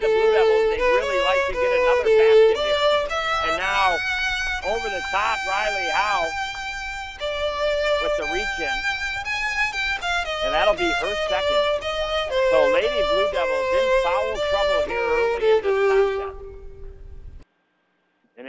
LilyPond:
\new Staff \with { instrumentName = "violin" } { \time 4/4 \tempo 4 = 117 a'4. b'8 cis''4 b'4 | a'4 d''4 e''4 fis''4~ | fis''4 g''2.~ | g''2 d''2 |
g''2 gis''4 g''8 f''8 | dis''4 f''8 dis''8 d''4 dis''4 | c''4 d''4 c''2 | d''4 ais'4 a'8 g'4. | }